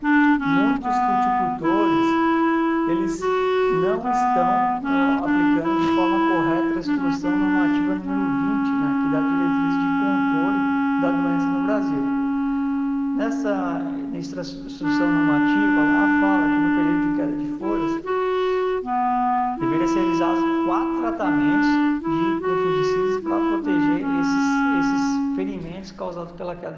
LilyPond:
\new Staff \with { instrumentName = "clarinet" } { \time 4/4 \tempo 4 = 75 d'8 cis'8 b4 e'2 | fis'4 b4 cis'8 d'8 e'4~ | e'8 d'16 cis'16 d'4 cis'2~ | cis'1~ |
cis'2~ cis'8 d'4.~ | d'2 e'8 fis'4 b8~ | b8 e'2 d'4 e'8 | fis'4 e'8 d'8 cis'2 | }